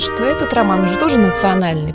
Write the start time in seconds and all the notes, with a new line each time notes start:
0.00 D#4 G4 A#4 D#5
0.54 D4 F4 F5
0.81 C5
1.06 A#3 A#4 D5
1.34 G#4